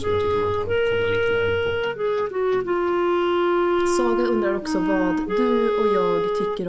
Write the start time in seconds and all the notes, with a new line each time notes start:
0.00 G#4
0.66 A#4
1.96 G#4
2.30 F#4
2.64 F4
4.61 D#4
5.26 G#4